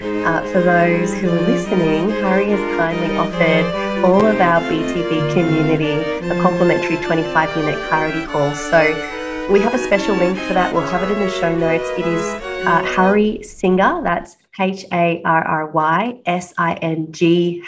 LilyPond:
<<
  \new Staff \with { instrumentName = "violin" } { \time 4/4 \tempo 4 = 145 c''2. d''4 | dis''4 c''4 ais'4 dis''4 | d''2 c''4 f''8 dis''8 | d''4 f''4 d''4 a''4~ |
a''2 g''2 | fis''2. gis''4 | a''4 gis''8 fis''8 e''2 | dis''4 e''4 fis''4 dis''4 | }
  \new Staff \with { instrumentName = "violin" } { \time 4/4 dis'4 gis'2. | ais'4 gis'8 g'8 f'4 ais'4 | c''4 b'4 g'4 f'4~ | f'2 ais'4 c''4~ |
c''4 d''2~ d''8 e''8 | d''2 b'2 | cis''4 dis''4 cis''2 | b'2 cis''4. b'8 | }
  \new Staff \with { instrumentName = "viola" } { \time 4/4 gis4 dis'2 f'4 | dis'2 d'4 dis'4 | gis'4 g'8 f'8 dis'4 c'4 | ais4 c'4 d'8 dis'8 f'4~ |
f'2 g'4 fis'8 e'8 | a'2. gis'8 fis'8 | e'4 dis'4 gis'4 fis'4~ | fis'4 gis'4 fis'2 | }
  \new Staff \with { instrumentName = "cello" } { \time 4/4 gis,4 gis4 g4 f4 | g4 gis2 g4 | f4 g4 c4 a4 | ais4 a4 ais4 f4 |
f'8 e'8 d'8 c'8 ais8 a8 b8 cis'8 | d'2 dis'4 e'8 dis'8 | cis'4 c'4 cis'8 b8 ais4 | b8 ais8 gis4 ais8 fis8 b4 | }
>>